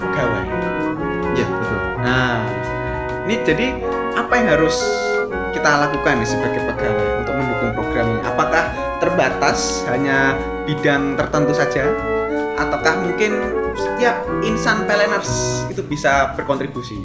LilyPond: <<
  \new Staff \with { instrumentName = "trumpet" } { \time 4/4 \tempo 4 = 122 ais'4 b'4 cis''8 b'8 ais'4 | b'2.~ b'8. cis''16~ | cis''8. dis''4 f''4 fis''4 gis''16~ | gis''4.~ gis''16 fis''4 f''4 fis''16~ |
fis''8. gis''2 fis''4~ fis''16~ | fis''2. d''4 | e''4 fis''2 d''8 cis''8 | b'4 cis''2 b'4 | }
  \new Staff \with { instrumentName = "horn" } { \time 4/4 fis'2 gis'4 fis'4~ | fis'1~ | fis'4.~ fis'16 gis'4 ais'4 gis'16~ | gis'4.~ gis'16 c''4 cis''8 c''8 ais'16~ |
ais'8. dis''4 cis''4 ais'4~ ais'16~ | ais'2. fis'4 | a'2 fis'2 | b'2 ais'4 fis'4 | }
  \new Staff \with { instrumentName = "trombone" } { \time 4/4 cis'4 dis'4 cis'2 | dis'2.~ dis'8. cis'16~ | cis'8. b2 cis'8 dis'8 f'16~ | f'8. dis'4 gis'2 fis'16~ |
fis'4.~ fis'16 f'4 cis'4~ cis'16~ | cis'2. b4 | cis'4 d'4 cis'4 b8 cis'8 | d'4 g'4 fis'8 e'8 dis'4 | }
  \new Staff \with { instrumentName = "tuba" } { \time 4/4 fis4 f8 dis8 f4 fis4 | b,2~ b,8. b4 ais16~ | ais8. b4 gis4 fis4 cis'16~ | cis'8. c'4 gis4 cis'4 dis'16~ |
dis'16 cis'8 b4 cis'4 fis4~ fis16~ | fis2. b4 | a4 d'4 ais4 b8 a8 | g8 fis8 e4 fis4 b,4 | }
>>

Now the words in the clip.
pegawai. Ya, betul. Nah, ini jadi apa yang harus kita lakukan nih sebagai pegawai untuk mendukung program ini? Apakah terbatas hanya bidang tertentu saja? Ataukah mungkin setiap insan peleners itu bisa berkontribusi?